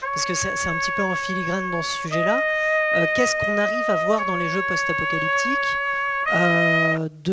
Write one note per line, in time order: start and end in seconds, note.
0.02 2.10 C#5
2.10 4.18 D#5
4.18 6.25 C#5
6.25 6.95 D#5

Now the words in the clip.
Parce que c'est un petit peu en filigrane dans ce sujet-là. qu'est-ce qu'on arrive à voir dans les jeux post-apocalyptiques de,